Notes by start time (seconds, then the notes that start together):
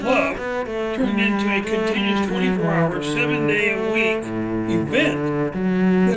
0.00 C#4
0.37 B3
0.66 A3
1.02 G3
1.63 A3
1.96 G3
2.29 F#3
2.59 E3
2.93 D3
3.59 A3
4.22 A2
4.88 D3
5.54 F#3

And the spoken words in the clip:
love turned into a continuous 24 hour, seven day a week event that